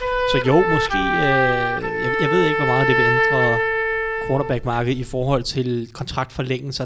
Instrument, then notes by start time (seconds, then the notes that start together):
oboe
0.00 B4
0.44 A4
0.89 G4
1.82 A4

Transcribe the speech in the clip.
Så jo, måske, øh, jeg, jeg ved ikke, hvor meget det vil ændre quarterback-marked i forhold til kontraktforlængelser.